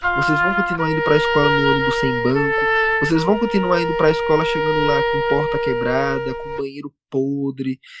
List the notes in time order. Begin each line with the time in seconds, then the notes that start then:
0.02 F4
0.78 A#4
2.34 A4
3.13 A#4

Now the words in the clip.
vocês vão continuar indo para a escola no ônibus sem banco, vocês vão continuar indo para a escola chegando lá com porta quebrada, com banheiro podre,